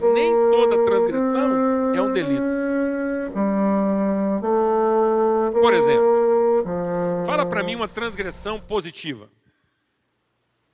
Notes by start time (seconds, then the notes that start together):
0.00 A#3
1.10 C4
2.19 C#4
3.34 G3
4.41 A3
5.53 A#3
6.64 F3